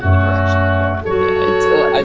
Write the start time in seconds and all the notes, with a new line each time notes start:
0.00 F#2 A3 C#4 F#4
1.01 F#3 F#4 A4 C#5